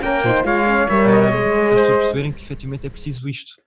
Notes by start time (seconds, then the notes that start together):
0.00 A#3 C#4 A#4 G5
0.24 D#4 C5
0.43 G#3 F4 C#5 F5
0.66 C#4
0.88 G3 A#4 E5
1.11 D#5
1.31 G#3 G#4
1.74 C5